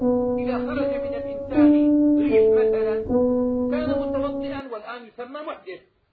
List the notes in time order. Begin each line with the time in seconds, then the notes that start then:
0.00 B3
0.75 C#4
1.53 D4
2.29 A3
3.08 B3
3.86 C#4